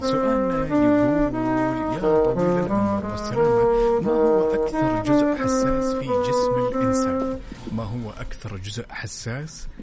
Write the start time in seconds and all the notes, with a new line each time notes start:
0.00 C4
0.68 D4
1.31 D#4
2.00 D#3
2.34 F3
2.68 G3
3.01 G#3
3.34 A#3
4.03 D#3
4.71 D#4
5.04 D4
5.37 C4
6.06 B3
6.70 C4